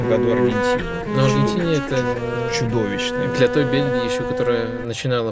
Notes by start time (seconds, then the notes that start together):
0.01 B2
0.51 B3
0.81 A#3
1.05 G#3
1.64 C#4
1.90 B3
2.16 A#3
2.70 B3